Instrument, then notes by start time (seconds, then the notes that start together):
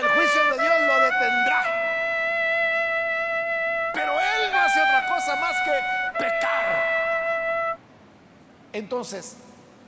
trumpet
0.01 D5
0.57 E5
1.09 F#5
1.64 E5
3.95 F#5
4.51 G5
5.02 F#5
6.14 E5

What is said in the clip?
el juicio de Dios lo detendrá. Pero él no hace otra cosa más que pecar. Entonces,